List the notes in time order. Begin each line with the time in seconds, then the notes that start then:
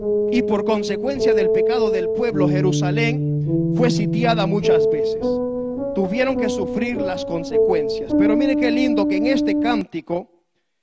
0.00 G#3
1.17 A3
2.31 D3
3.46 E3
4.62 A3
5.20 B3
5.76 C#4
6.34 B3
6.95 C#4
7.51 A3
8.09 D4